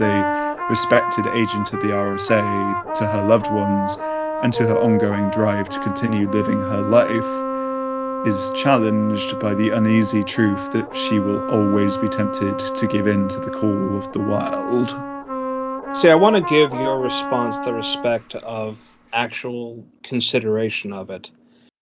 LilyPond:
\new Staff \with { instrumentName = "trombone" } { \time 4/4 \tempo 4 = 106 d'4 f'2 g'4 | f'4 dis'4 d'4 dis'4 | ais4 dis'4 cis'4 c'4~ | c'1~ |
c'2~ c'16 cis'4 c'8.~ | c'1~ | c'4 cis'2 c'4 | cis'8 dis'8 f'8 dis'8 cis'2 | }